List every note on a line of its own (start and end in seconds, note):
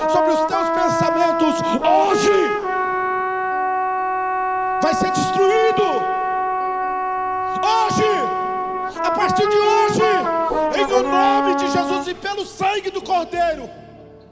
0.00 0.51 D#4
0.51 1.81 E4
1.81 2.07 D#4
2.09 2.61 G#4
2.62 8.94 F#4
8.95 9.20 E4
9.20 9.43 F#4
9.43 9.95 G#4
9.99 10.24 F#4
10.24 10.50 E4
10.53 10.75 D#4
10.75 10.88 C#4
10.89 11.02 B3
11.02 12.07 C#4